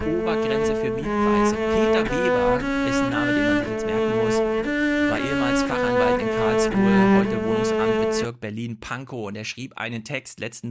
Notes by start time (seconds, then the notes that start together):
0.00 A3
1.03 G#3
1.54 A3
2.08 B3
2.60 C#4
3.12 D4
3.64 A3
4.64 D4
5.17 C#4
5.69 B3
6.19 A3
6.73 G3
7.24 A3